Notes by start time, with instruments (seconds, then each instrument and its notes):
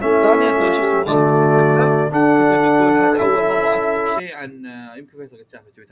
0.00 tuba A3, trombone C#4, horn E4, trumpet E5
0.56 horn F4
0.79 horn G4
1.06 tuba D3, trombone A3, horn F#4, trumpet D5
2.10 trombone D4, tuba D4, horn A4, trumpet F#5
3.18 tuba C#4, trombone E4, trumpet E5